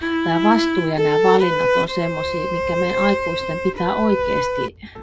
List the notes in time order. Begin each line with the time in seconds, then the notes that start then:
0.01 E4
0.96 A4
1.39 B4
1.87 C5
3.76 B4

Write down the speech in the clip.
tämä vastuu ja nämä valinnat on semmoisia, mikä meidän aikuisten pitää oikeasti